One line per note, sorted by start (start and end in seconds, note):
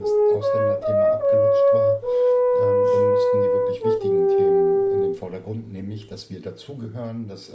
0.00 0.39 G#4
0.39 0.79 C#5
0.82 1.20 D#5
1.20 2.00 C#5
2.02 3.81 B4
3.81 4.00 A4
4.00 5.20 G4